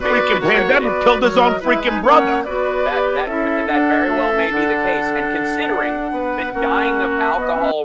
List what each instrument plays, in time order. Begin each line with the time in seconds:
0.00 bassoon B3, clarinet F#4, oboe B4, flute D5
0.39 bassoon A#3, oboe C#5, flute F#5
0.81 bassoon B3, oboe B4, flute D5
1.22 bassoon F#3, oboe A#4, flute C#5
1.42 flute D#5
1.60 bassoon G#3, clarinet E4, oboe B4, flute E5
1.84 clarinet D#4, flute G#5
2.02 bassoon A#3, clarinet C#4, oboe C#5, flute F#5
2.44 bassoon B3, clarinet F#4, oboe B4, flute D5
2.88 clarinet G4
3.25 bassoon C#4, clarinet E4, oboe A4, flute E5
3.66 bassoon D4, clarinet D4, flute F#5
4.07 bassoon A3, flute E5
4.29 clarinet C#4
4.48 bassoon D3, clarinet D4, flute F#5
5.71 bassoon D4
6.11 bassoon B3, oboe B4
6.52 bassoon A#3, clarinet C#4, oboe F#4
7.16 flute E5
7.35 bassoon B3, clarinet B3, flute D#5
7.53 clarinet C#4, flute E5